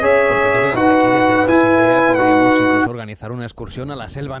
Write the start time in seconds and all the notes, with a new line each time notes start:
0.00 C#4 G#4 C#5 E5
0.73 D#4 F#4 B4 F#5
1.47 E4 G#5
2.14 D#4 F#4 F#5